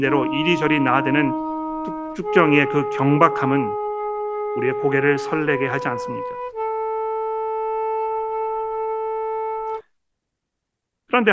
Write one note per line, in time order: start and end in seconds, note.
0.00 2.18 D#4
2.19 5.44 G#4
5.44 6.52 B4
6.52 9.79 A4